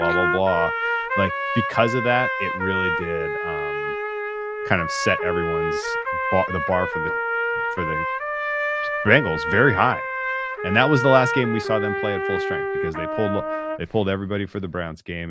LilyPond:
\new Staff \with { instrumentName = "trumpet" } { \time 4/4 \tempo 4 = 139 f'4 ais'4. c''8 cis''4 | c''2 ais'4 gis'4~ | gis'2. cis''4 | gis'4. ais'8 c''4 cis''8 b'8 |
ais'2 c''4 d''4~ | d''4 ais'2 c''4~ | c''8 gis'8 ais'4. gis'8 g'4~ | g'2 dis'2 | }